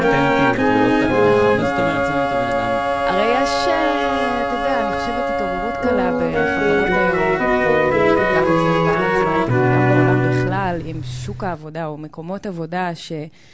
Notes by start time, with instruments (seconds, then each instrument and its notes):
0.00 tuba A#3, cello C#4, saxophone A#4, trumpet G5
0.55 tuba C4, cello D#4, saxophone G#4, trumpet G#5
1.07 tuba G#3, cello G#4, saxophone C5
1.57 tuba C#4, saxophone C#5, trumpet F5
5.82 tuba B3
6.33 tuba A#3, cello C#4, trumpet F#5
6.58 tuba G#3
6.86 tuba F#3, cello F#4, saxophone B4
7.12 saxophone A#4, trumpet E5
7.37 tuba B3, saxophone B4, trumpet D#5
7.64 tuba A#3
7.90 tuba G#3, cello E4, trumpet E5
8.15 tuba F#3, cello F#4, trumpet D#5
8.43 tuba E3, cello G#4, trumpet C#5
8.96 tuba F#3, cello F#4, saxophone A#4
9.23 cello E4
9.47 tuba B2, cello D4, saxophone F#4, trumpet B4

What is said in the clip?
האותנטיות ולא את המותגים. מה זאת אומרת שמים את הבן אדם? הרי יש, אה, אתה יודע, אני חושבת התעוררות קלה בחברות היום, אה, גם אצלנו בארץ, בהייטק וגם בעולם בכלל, עם שוק העבודה או מקומות עבודה ש...